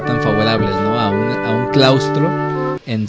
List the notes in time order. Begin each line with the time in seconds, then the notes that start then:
0.00 D3 F#4 A4 D5
0.55 F#3 D4 A4
1.09 G3 B4
1.45 G4
1.68 D3 A4
2.26 F#4
2.52 C4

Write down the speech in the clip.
tan favorables, ¿no? A un, a un claustro en